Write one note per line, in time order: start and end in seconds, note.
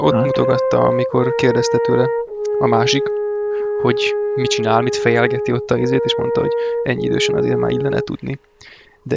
0.00 1.11 C5
1.11 2.27 A#4
2.27 5.73 G#4
5.75 6.90 A#4
6.93 8.09 G#4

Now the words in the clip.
ott Hát. mutogatta, amikor kérdezte tőle a másik, hogy mit csinál, mit fejelgeti ott a izét, és mondta, hogy ennyi idősen azért már illene tudni. De